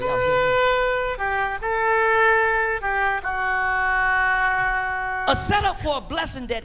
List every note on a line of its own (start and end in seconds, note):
0.00 1.18 B4
1.18 1.58 G4
1.61 2.81 A4
2.81 3.21 G4
3.22 5.62 F#4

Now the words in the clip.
y'all hearing this? A setup for a blessing that